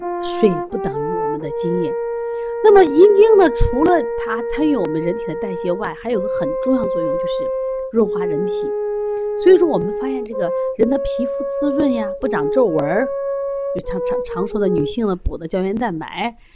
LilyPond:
\new Staff \with { instrumentName = "horn" } { \time 4/4 \tempo 4 = 128 f'4. g'8 a'4 ais'4~ | ais'1~ | ais'1~ | ais'4 c''2.~ |
c''4 gis'2.~ | gis'2 c''4 cis''4~ | cis''2 gis'4 cis''4~ | cis''4. b'4 ais'8 gis'4 | }